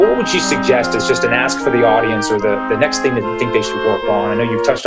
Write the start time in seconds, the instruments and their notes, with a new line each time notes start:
0.00 bassoon G#3, clarinet C4, oboe D#4, flute G#4
0.41 bassoon G3
0.78 bassoon F3, oboe F4
1.21 clarinet C#4
1.57 bassoon D#3, oboe G4, flute A#4
2.00 clarinet D#4
2.38 bassoon G#3, clarinet C4, oboe D#4, flute C5
2.81 oboe G#4
3.20 bassoon A3, clarinet F4, oboe C5
3.60 clarinet F#4
4.00 bassoon A#3, clarinet F4, flute C#5
4.43 oboe A#4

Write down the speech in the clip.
know, what would you suggest as just an ask for the audience or the the next thing that you think they should work on? I know you've touched